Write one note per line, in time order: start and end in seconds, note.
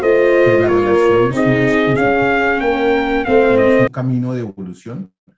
0.00 0.65 A3
0.00 1.30 F4
0.00 0.65 C5
0.00 0.66 D#5
0.67 1.31 A#3
0.67 1.32 A#4
0.67 1.32 C#5
1.30 1.97 C4
1.30 1.94 D#4
1.30 2.63 G#4
1.30 1.95 D#5
1.95 3.25 C#4
1.95 2.60 C#4
1.95 2.60 F5
2.60 3.25 A#3
2.60 3.25 A#4
2.60 3.24 G5
3.24 3.87 A3
3.24 3.87 C4
3.24 3.87 C5
3.24 3.56 F5
3.57 3.87 D#5